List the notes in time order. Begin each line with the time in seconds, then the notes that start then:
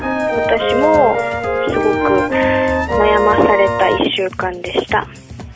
0.00 C4 D#4 D#5 G#5
0.28 A#3 G5
0.57 G#3 C5 F5
1.13 A#3 A#4 D5
1.43 G#4 C5
1.70 D#4 G4 A#4 G5
2.00 D4 F4
2.28 C4 D#4 C5 A5
2.86 A#3 F4 D5 A#5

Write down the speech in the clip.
私もすごく 悩まされた1週間でした。